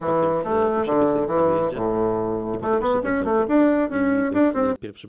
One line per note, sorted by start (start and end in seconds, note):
0.00 0.44 E3
0.44 0.86 A3
0.86 1.27 D3
1.27 1.70 E3
1.75 2.61 A2
2.61 2.80 A3
2.80 3.02 B3
3.03 3.24 C#4
3.24 3.45 A3
3.48 3.89 D4
3.89 4.32 C#4
4.33 4.53 D4
4.53 4.75 C4